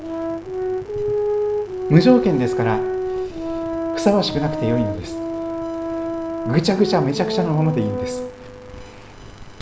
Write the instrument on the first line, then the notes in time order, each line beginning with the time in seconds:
horn
0.00 E4
0.42 F#4
0.85 G#4
1.67 F#4
3.30 E4
4.16 D#4
5.01 E4
6.69 F#4
7.09 A3
7.52 B3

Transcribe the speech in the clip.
無条件ですからふさわしくなくてよいのです。ぐちゃぐちゃめちゃくちゃなままでいいんです。